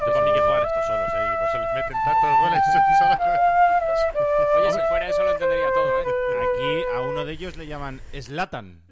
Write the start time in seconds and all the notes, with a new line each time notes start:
0.00 D5
0.63 E5
1.92 A5
2.53 G5
3.18 F5
3.80 E5
4.13 D5
4.72 E5
5.07 D5
5.40 C5
6.03 B4